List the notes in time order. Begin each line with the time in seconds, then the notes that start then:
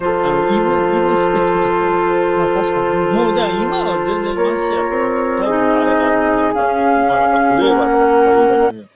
0.00 F3 F4 A4 C5
4.35 A#3 A#4 C#5
4.89 C4
5.43 D#4 G#4 D#5
6.54 C#4 F5
7.60 A#3 A#4 F#5